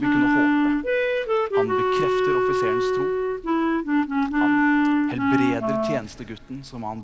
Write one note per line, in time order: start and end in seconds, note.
0.00 0.84 D4
0.84 1.26 B4
1.26 1.48 A4
1.50 1.66 G4
1.66 3.39 F#4
3.43 3.83 E4
3.83 4.05 D4
4.06 4.28 C#4
4.30 5.14 D4
5.14 5.57 C#4
5.57 6.01 A3